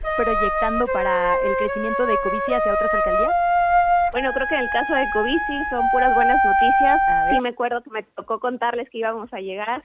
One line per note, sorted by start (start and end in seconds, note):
0.03 0.85 D#5
0.86 1.67 C5
1.67 2.48 C#5
2.48 3.27 D#5
3.27 4.09 F5
4.14 5.76 G#5
5.76 7.40 G5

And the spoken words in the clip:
proyectando para el crecimiento de Ecobici hacia otras alcaldías? Bueno, creo que en el caso de Covici son puras buenas noticias. Sí me acuerdo que me tocó contarles que íbamos a llegar.